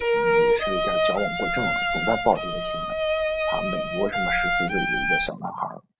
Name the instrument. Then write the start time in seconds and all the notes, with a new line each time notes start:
violin
0.00 A#4
0.59 D#5
1.17 F5
2.36 D#5
4.12 F5
4.69 G5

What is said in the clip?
也是有点矫枉过正了，总在报这些新闻啊，美国什么十四岁的一个小男孩。